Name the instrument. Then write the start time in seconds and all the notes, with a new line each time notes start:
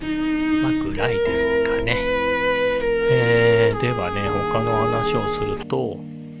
viola
0.02 D#4
0.96 A#4
1.89 B4
2.80 A#4
3.72 G#4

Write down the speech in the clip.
まあ、ぐらいですかね。えー、ではね、他の話をすると、